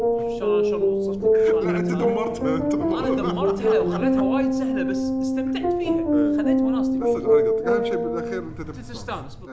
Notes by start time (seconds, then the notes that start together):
0.00 A#3
0.40 G#3
0.78 G3
1.22 A3
1.62 F3
1.99 A#3
2.40 C4
2.59 D4
2.80 E4
3.02 C4
3.21 F3
3.40 G3
3.62 A3
3.81 F3
4.00 C4
5.62 F4
5.85 E4
6.05 D4
6.43 C4
7.01 A#3
7.24 A3
7.63 A#3